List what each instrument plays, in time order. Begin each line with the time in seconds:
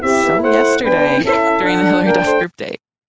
0.00 tuba C4, horn E4, saxophone G4, trumpet E5
0.23 tuba B3
0.40 tuba A3, saxophone C5, trumpet F#5
0.81 tuba B3, horn D4, saxophone B4, trumpet G5
1.22 tuba C#4, horn E4, saxophone A4, trumpet E5
1.61 tuba D4, horn D4, trumpet F#5
2.05 tuba A#3, saxophone A#4, trumpet G5
2.24 tuba A3, saxophone C5